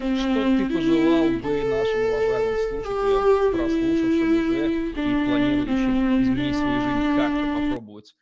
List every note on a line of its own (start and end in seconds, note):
0.00 0.70 C4
0.70 1.40 E4
1.43 2.84 A4
2.84 3.52 G4
3.52 4.93 E4
4.96 5.66 D4
5.66 6.36 C4
6.36 7.76 D4